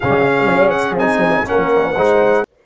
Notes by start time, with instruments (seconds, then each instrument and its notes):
0.00 tuba C#3, trombone C#4, horn G#4, trumpet F5
0.50 tuba C#4
0.69 trumpet F#5
0.95 tuba C4, trombone D#4, trumpet G#5
1.45 tuba A#3, trombone C#4, horn A#4, trumpet F#5
1.94 tuba G#3, trombone D#4, horn C5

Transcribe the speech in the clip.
my ex had so much control issues.